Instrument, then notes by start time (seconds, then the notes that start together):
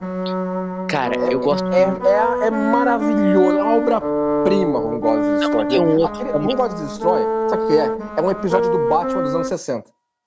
bassoon
0.00 F#3
1.01 B2
1.49 F#3
1.99 B3
2.49 C#4
2.98 D4
3.99 D3
5.00 D4
5.99 G#3
6.98 A3
7.97 G#3
8.48 A#3
9.00 C4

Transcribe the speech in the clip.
Cara, É- eu gosto. É, é, é maravilhoso, é uma obra-prima Whom Gods Destroy. um Aquele, também. Gods Destroy, sabe o que é? É um episódio do Batman dos anos 60.